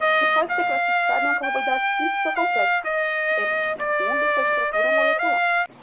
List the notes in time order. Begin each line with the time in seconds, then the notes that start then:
0.00 D#5
0.49 F5
1.42 G5
2.35 F5
2.83 D#5
3.78 D5
4.72 D#5
5.18 F5